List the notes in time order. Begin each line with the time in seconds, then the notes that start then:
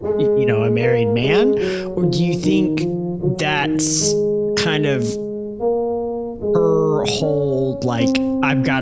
0.02 G#3
0.80 A#3
1.22 G#3
1.59 F#3
2.01 F3
2.42 D#3
2.79 F3
3.21 F#3
3.60 D#3
4.00 G#3
5.59 A#3
6.41 G#3
7.19 C#4
7.97 C4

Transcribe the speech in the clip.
you know a married man or do you think that's kind of her whole like i've got